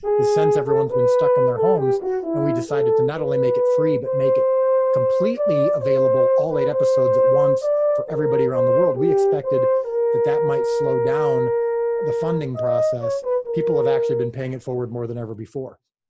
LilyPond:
\new Staff \with { instrumentName = "horn" } { \time 4/4 \tempo 4 = 134 gis'4. a'8 b'4. a'8 | g'8 fis'8 e'4 a'4 b'4~ | b'4 c''2. | d''4 c''4. b'8 c''4~ |
c''4 d''4 ais'4 c''4 | g'4 c''4 ais'2~ | ais'1 | dis''4 cis''8 b'8 ais'2 | }